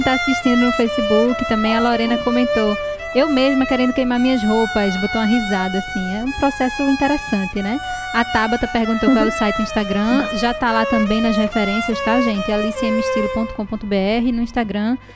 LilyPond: \new Staff \with { instrumentName = "violin" } { \time 4/4 \tempo 4 = 141 f''4 e''4 d''4 e''4~ | e''8 d''2~ d''8 e''4~ | e''4.~ e''16 fis''2~ fis''16~ | fis''2~ fis''8. gis''4~ gis''16~ |
gis''4.~ gis''16 fis''2~ fis''16~ | fis''8. e''2 dis''4~ dis''16~ | dis''4 cis''4 dis''4 f''4 | cis''4 dis''4 c''2 | }